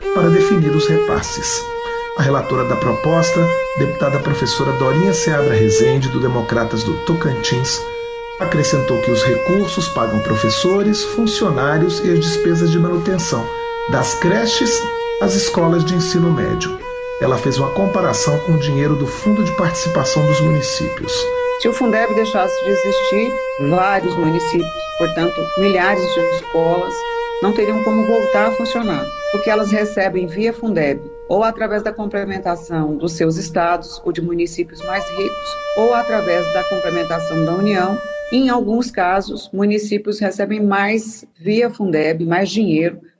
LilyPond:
\new Staff \with { instrumentName = "violin" } { \time 4/4 \tempo 4 = 50 g'8 gis'8 ais'4 c''4. ais'8~ | ais'8 a'8 ais'2 c''4 | cis''4 gis'2 ais'4~ | ais'4 fis'4 b'2 |
c''4. b'8 c''2 | ais'8 dis''8 d''8 c''8 ais'4 c''4 | d''4 ais'2.~ | ais'4 d''2. | }